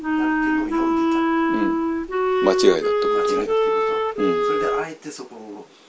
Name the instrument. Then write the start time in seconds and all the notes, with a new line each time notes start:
clarinet
0.00 D#4
0.68 E4
2.08 F#4
2.79 G#4
3.45 A4
4.15 G#4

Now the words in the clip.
なるっていうのを読んでた。うん。間違いだってこ間違いだとねっていうこと、うん。それであえてそこを